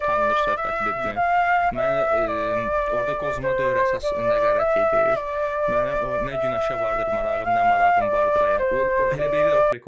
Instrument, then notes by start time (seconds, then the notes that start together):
flute
0.00 D5
0.56 E5
1.15 F5
1.75 E5
2.27 D5
3.41 C5
4.02 D5
4.58 E5
5.15 D5
6.30 E5
7.44 F5
8.01 D5
8.58 C5
9.18 D5